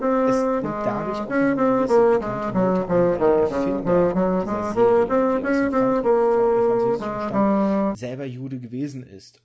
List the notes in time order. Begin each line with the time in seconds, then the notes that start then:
0.00 C4
0.62 G#3
1.28 C#4
1.56 C4
1.88 A#3
2.20 G#3
2.53 F#3
2.88 F3
3.18 D#3
3.48 C#3
3.85 F3
4.13 F#3
4.45 G#3
4.74 A#3
5.08 C4
5.42 C#4
5.71 C4
6.03 A#3
6.99 G#3
7.32 G3